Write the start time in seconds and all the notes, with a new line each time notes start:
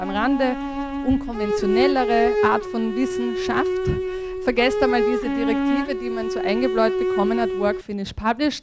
0.01 C#4
1.33 G#4
1.61 F#4
1.96 G#4
2.61 F#4
4.56 G#4
5.23 C#4
5.85 F#4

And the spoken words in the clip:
am Rande unkonventionellere Art von Wissen schafft, vergesst einmal diese Direktive, die man so eingebläut bekommen hat, Work, Finish, Publish.